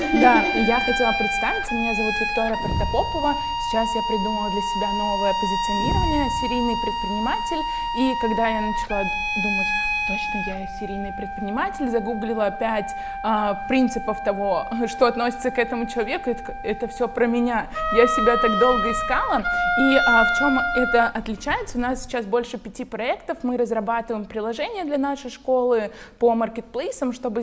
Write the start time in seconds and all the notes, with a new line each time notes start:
0.00 G5
1.67 G#5
2.53 A#5
8.89 G#5
10.54 G5
17.74 D#5
19.43 F5